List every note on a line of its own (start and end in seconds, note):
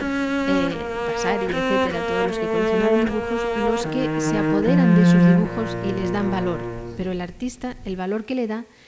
0.00 0.70 C#4
0.70 1.48 A#3
1.52 1.90 C4
1.90 2.28 A#3
2.28 3.06 A3
3.07 3.84 A#3
3.84 4.62 D#3
4.65 5.43 F3
5.43 6.99 A#2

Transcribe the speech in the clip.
eh, Vasari, etcétera, todos los que coleccionaron dibujos, los que se apoderan de esos dibujos y les dan valor. Pero el artista, el valor que le da